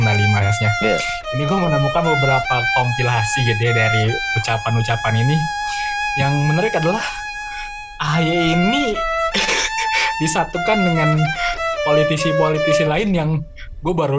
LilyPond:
\new Staff \with { instrumentName = "violin" } { \time 4/4 \tempo 4 = 148 g''4 f''2 dis''4~ | dis''4 f''4 g''4 gis''4~ | gis''4 f''4 g''4 gis''4~ | gis''1~ |
gis''1 | f''2 e''4 a''4~ | a''2 f''4 e''8 f''16 g''16 | f''8 e''8 d''4 cis''4 d''4 | }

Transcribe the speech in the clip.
medali emasnya. Yeah. Ini gue menemukan beberapa kompilasi gitu ya dari ucapan-ucapan ini yang menarik adalah AHY ini disatukan dengan politisi-politisi lain yang gue baru